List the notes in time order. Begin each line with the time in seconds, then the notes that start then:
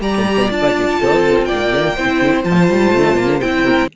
0.00 G3 G4 D5 A#5
0.49 D4 F4 A5
0.98 C4 A4
1.44 A#3 D5 G5
1.94 C4 E4 C5
2.44 F3 F4 A5
2.68 G3
2.92 A3
3.16 A#3
3.40 C4 E4 G5
3.63 A#4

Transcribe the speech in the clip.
on ne paye pas quelque chose, eh bien c'est que, entre guillemets, on est le produit.